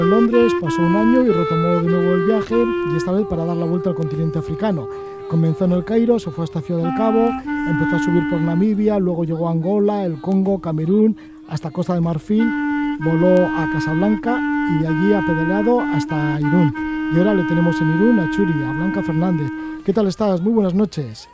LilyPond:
\new Staff \with { instrumentName = "clarinet" } { \time 4/4 \tempo 4 = 97 g'8 f'8 e'4 a'4 g'4 | f'4 g'2.~ | g'2. c'4 | d'2 dis'2~ |
dis'1 | d'4 dis'2 d'4 | dis'4. d'8 dis'8 d'8 dis'4~ | dis'1 | }